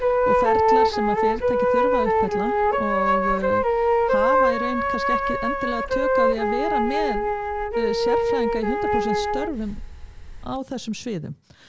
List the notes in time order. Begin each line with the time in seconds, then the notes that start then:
0.00 B4
0.44 A4
0.91 G#4
1.14 A4
1.40 B4
2.04 A4
2.27 G#4
2.71 C#5
3.42 C5
3.63 A#4
4.08 C5
4.51 C#5
5.89 C5
6.37 G#4
7.72 A#4
8.61 G#4